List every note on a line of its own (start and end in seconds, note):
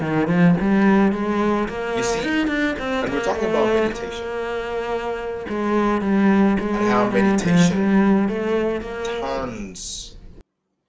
0.00 0.27 D#3
0.27 0.55 F3
0.60 1.12 G3
1.12 1.68 G#3
1.68 2.23 A#3
2.23 2.47 D#4
2.47 2.75 D4
2.79 3.07 C4
3.07 3.35 A#3
3.35 3.91 A3
3.92 5.46 A#3
5.48 6.01 G#3
6.01 6.57 G3
6.59 7.11 G#3
7.11 7.39 G3
7.43 7.72 F3
7.72 8.28 G3
8.28 8.81 A3
8.81 9.37 A#3